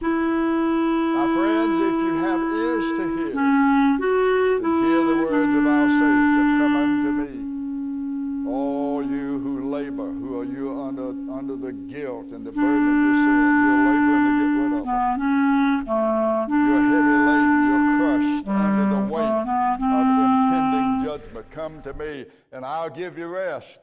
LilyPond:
\new Staff \with { instrumentName = "clarinet" } { \time 4/4 \tempo 4 = 91 e'1~ | e'4 cis'4 fis'4 e'4 | d'2. cis'4~ | cis'1~ |
cis'2. d'4~ | d'2~ d'8 b8 cis'4 | a4 d'2. | g4 a8 b8 c'2 | }